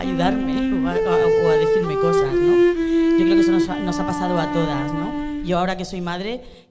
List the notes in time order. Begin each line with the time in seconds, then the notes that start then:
0.00 C4
0.91 A4
1.83 G4
2.30 F4
2.75 E4
3.68 D4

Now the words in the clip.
ayudarme o a, o a decirme cosas, ¿no? Yo creo que eso nos ha, nos ha pasado a todas, ¿no? Yo ahora que soy madre,